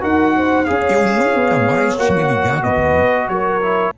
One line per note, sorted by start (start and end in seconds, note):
0.00 0.68 D#4
0.00 0.65 F#4
0.00 0.35 A#4
0.00 0.65 F#5
0.36 0.69 C5
0.65 1.34 C#4
0.65 1.97 G#4
0.65 2.63 C#5
0.65 1.95 F5
1.34 1.97 B3
1.97 2.62 A#3
1.97 3.61 F#4
1.97 2.62 F#5
2.62 3.28 B3
2.62 3.28 B4
2.62 3.28 D#5
3.28 3.91 F#3
3.28 3.91 A#4
3.28 3.91 C#5
3.61 3.91 E4